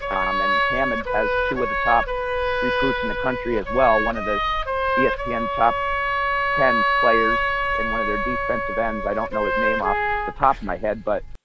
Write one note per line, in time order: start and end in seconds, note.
0.00 1.03 C#5
1.05 1.55 B4
1.55 2.06 C#5
2.06 3.61 B4
3.65 4.14 C#5
4.14 4.65 D#5
4.66 5.17 C5
5.17 9.31 C#5
9.31 9.83 C5
9.83 10.34 G#4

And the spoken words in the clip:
Um, and Hammond has two of the top recruits in the country as well. One of the ESPN top 10 players in one of their defensive ends. I don't know his name off the top of my head, but